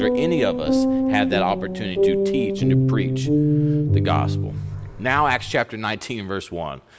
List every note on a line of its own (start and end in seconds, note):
0.00 0.65 B3
0.65 1.30 C4
1.30 1.94 F#3
1.95 2.59 G3
2.60 3.24 C3
3.24 3.87 D3
3.87 4.52 G2